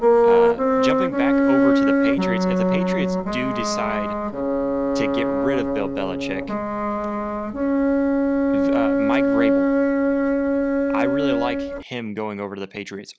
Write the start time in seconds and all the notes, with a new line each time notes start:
0.00 A#3
0.56 C4
1.10 C#4
2.17 F#3
3.24 G#3
4.31 C#3
6.47 G#3
7.52 C#4